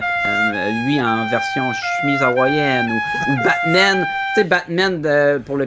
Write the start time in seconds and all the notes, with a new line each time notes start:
0.00 F5
0.52 G#5
1.05 G5
1.82 F5
2.36 G5
2.87 G#5
3.37 F5
3.92 G5